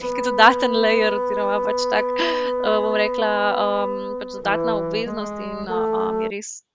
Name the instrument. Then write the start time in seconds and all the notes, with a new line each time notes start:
bassoon
0.00 B3
4.44 E3
5.05 G#3
5.67 A3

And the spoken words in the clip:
nek dodaten layer, oziroma pač tak, uh, bom rekla, um, pač dodatna obveznost in um, je res